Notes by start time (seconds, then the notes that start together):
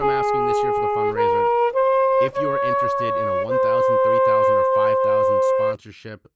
0.00 G#4
1.14 A#4
1.73 C5
2.32 C#5
3.47 C5